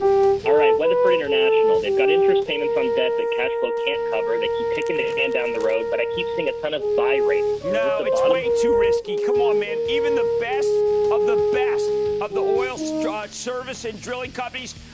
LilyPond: \new Staff \with { instrumentName = "horn" } { \time 4/4 \tempo 4 = 146 g'4 a'4 b'4 a'4~ | a'8 g'4. ais'2~ | ais'1~ | ais'1~ |
ais'8 gis'2 cis''4 c''8~ | c''8 ais'4. gis'4. ais'8~ | ais'4. gis'2~ gis'8~ | gis'2 g'4 dis'4 | }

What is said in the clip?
All right, Weatherford International. They've got interest payments on debt that cash flow can't cover. They keep kicking the can down the road, but I keep seeing a ton of buy ratings. No, it's bottom? way too risky. Come on, man. Even the best of the best of the oil uh, service and drilling companies